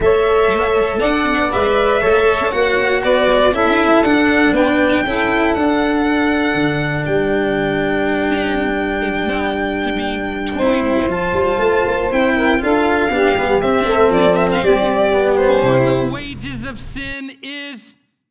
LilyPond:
<<
  \new Staff \with { instrumentName = "violin" } { \time 4/4 \tempo 4 = 119 e''2 fis''4 e''4~ | e''4 fis''4 d''4 e''4 | fis''4 g''2 fis''4~ | fis''2 g''2~ |
g''1~ | g''2 a''2 | g''4 f''2 e''4 | d''8 e''16 f''16 d''4. c''4. | }
  \new Staff \with { instrumentName = "saxophone" } { \time 4/4 cis''2 d''2 | cis''2 b'4 a'4~ | a'4 b'4 a'2~ | a'2 b'2~ |
b'1~ | b'4 c''2.~ | c''8 ais'8 a'4 g'4. a'8~ | a'4 g'2. | }
  \new Staff \with { instrumentName = "cello" } { \time 4/4 a'2. b'4 | a'4 fis'2 e'4 | d'2 e'4 d'4~ | d'1~ |
d'1~ | d'4 e'4 f'2 | e'4 f'4 d'8 b8 c'4~ | c'2 b4 e'4 | }
  \new Staff \with { instrumentName = "tuba" } { \time 4/4 a2 d'4 gis4 | a4 ais4 b4 cis'4 | d'4 b4 cis'4 d'4~ | d'4 d4 g2~ |
g1~ | g4 c'4 f8 g8 a8 ais8 | c'4 d'4 b8 g8 c'8 a8 | f4 g2 c4 | }
>>